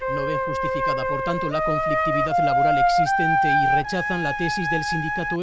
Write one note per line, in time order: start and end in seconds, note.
0.00 1.51 C5
1.51 2.28 D#5
2.29 3.05 F5
3.05 3.82 G5
3.83 5.36 G#5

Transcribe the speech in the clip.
No ven justificada, por tanto, la conflictividad laboral existente y rechazan la tesis del sindicato